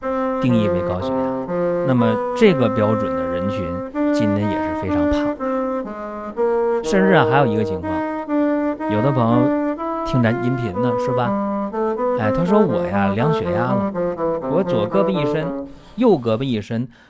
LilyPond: \new Staff \with { instrumentName = "bassoon" } { \time 4/4 \tempo 4 = 123 c'4 f4 c4 f4 | b4 c'2. | d'4 dis'4 d'4 c'4 | gis4 ais4 dis2 |
dis'4 d'4 dis'4 d'4 | e'4 f'4 b4 g4 | a8 b8 c'8 a8 f8 g8 a8 f8 | g8 f8 e8 c8 f8 e8 d8 cis8 | }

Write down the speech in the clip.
定义为高血压，那么这个标准的人群今天也是非常庞大的，甚至啊还有一个情况，有的朋友听咱音频呢，是吧？哎，他说我呀量血压了，我左胳膊一伸，右胳膊一伸，